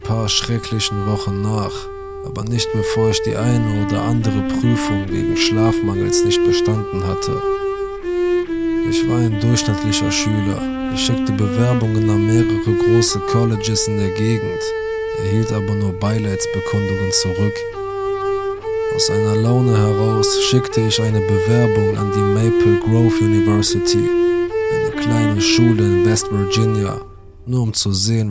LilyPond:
\new Staff \with { instrumentName = "viola" } { \time 4/4 \tempo 4 = 71 g'2. a'4 | d'4 c'8 d'8 e'4 f'4 | g'4. f'8 e'4 d'4~ | d'8 c'4 b8 e'4 f'8 g'8 |
a'2. ais'4~ | ais'4 g'4 a'4 g'4~ | g'8 a'16 ais'16 a'4 g'8 f'8 e'4 | f'4 a'8 d'8 e'8 f'8 g'4 | }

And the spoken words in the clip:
paar schrecklichen Wochen nach, aber nicht bevor ich die eine oder andere Prüfung wegen Schlafmangels nicht bestanden hatte. Ich war ein durchschnittlicher Schüler. Ich schickte Bewerbungen an mehrere große Colleges in der Gegend, erhielt aber nur Beileidsbekundungen zurück. Aus einer Laune heraus schickte ich eine Bewerbung an die Maple Grove University, eine kleine Schule in West Virginia, nur um zu sehen,